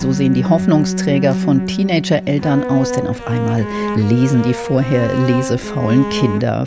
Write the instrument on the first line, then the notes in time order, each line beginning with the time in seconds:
cello
0.00 F#3
2.41 B3
3.18 A#3
3.60 G#3
3.99 A#3
4.79 C4
5.62 G#3